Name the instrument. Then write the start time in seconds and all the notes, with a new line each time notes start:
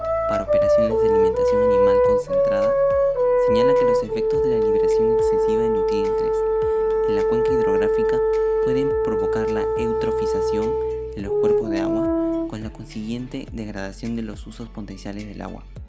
horn
0.00 E5
0.47 D5
0.90 A4
1.34 B4
2.26 C#5
3.15 B4
4.08 A4
11.26 G#4
11.63 E4